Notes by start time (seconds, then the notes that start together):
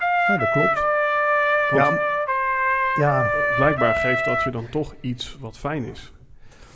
0.00 F5
0.39 E5
0.75 D5
2.27 C5
3.06 D5
3.77 E5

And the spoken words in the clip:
nee, dat klopt. Want ja, ja. Blijkbaar geeft dat je dan toch iets wat fijn is.